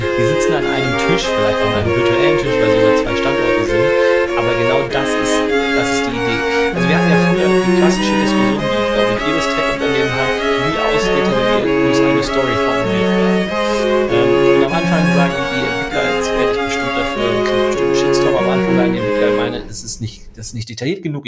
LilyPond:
<<
  \new Staff \with { instrumentName = "violin" } { \time 4/4 \tempo 4 = 98 c''4 f''4 dis''4 cis''4 | c''4 cis''4 c''4 cis''4 | dis''4 f''4 fis''4 gis''4 | ais''2 dis''4 e''4 |
fis''4 e''4 dis''4 cis''4 | e''4 dis''2 cis''4 | gis''4 fis''4 f''8 dis''8 f''4 | dis''4 cis''2 c''4 | }
  \new Staff \with { instrumentName = "violin" } { \time 4/4 gis'4. ais'8 c''4 ais'4 | a'4 ais'4 a'4 ais'4 | gis'2 ais'4 cis''4~ | cis''4 b'8 cis''8 c''4 cis''4 |
dis''4. cis''4 c''8 gis'4 | cis''2 c''4 gis'4 | cis''2 gis'4. cis''8~ | cis''8 c''8 gis'4 ais'4 gis'4 | }
  \new Staff \with { instrumentName = "viola" } { \time 4/4 f'4. g'8 gis'4 f'4 | dis'4 f'2. | dis'4 cis'2 gis'4 | fis'8 f'8 dis'4 gis'2 |
a'8 gis'4 a'4 gis'8 e'4 | gis'4 a'4 gis'8 fis'8 f'4 | cis'2 gis'2 | fis'4 f'4 fis'8 e'8 dis'4 | }
  \new Staff \with { instrumentName = "cello" } { \time 4/4 f'8 dis'8 cis'4 c'4 ais4 | c'4 cis'8 dis'8 f'4 ais4 | c'4 cis'4 ais4 f4 | fis4 g4 gis4 cis'4~ |
cis'8 c'8 cis'8 a8 fis8 gis8 cis4 | cis'4 fis4 gis4 cis4 | f4 ais4 c'4 cis'4 | gis4 cis4 fis4 gis4 | }
>>